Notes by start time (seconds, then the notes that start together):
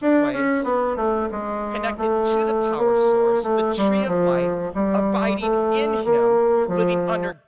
0.01 D4
0.32 C#4
0.64 B3
0.96 A3
1.31 G#3
1.97 A3
2.77 A#3
3.42 A3
3.76 G3
4.06 F3
4.74 G3
5.40 A3
6.04 A#3
6.67 F3